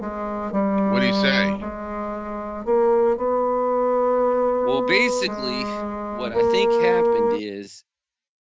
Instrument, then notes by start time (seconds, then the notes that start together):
bassoon
0.00 G#3
0.52 G3
1.60 G#3
2.65 A#3
3.17 B3
5.25 G#3
6.33 A#3